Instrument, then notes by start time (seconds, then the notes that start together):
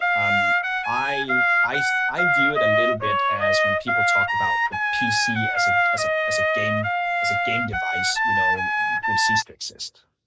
trumpet
0.00 F5
0.63 F#5
0.84 G#5
1.28 F5
1.71 F#5
2.17 F5
2.55 D#5
3.00 C#5
3.39 D#5
3.86 F5
4.27 A#5
4.71 G#5
5.35 F#5
5.56 F5
5.98 D#5
6.83 F5
7.72 F#5
8.15 A5
8.56 G#5
9.02 A5